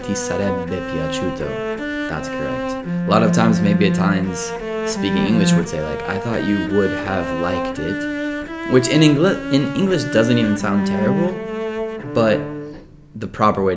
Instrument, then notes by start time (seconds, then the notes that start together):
cello
0.00 B3
0.68 C4
1.42 A3
1.78 D4
2.13 C4
2.84 F3
4.24 A#3
4.59 A3
4.95 G3
5.30 F3
5.63 A#3
6.36 D#4
6.70 D4
7.08 C4
7.75 D4
8.46 E4
9.16 C#4
9.92 D4
10.59 G3
11.28 A3
12.02 D3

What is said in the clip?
ti sarebbe piaciuto. That's correct. A lot of times, maybe Italians speaking English would say like, "I thought you would have liked it," which in English in English doesn't even sound terrible, but the proper way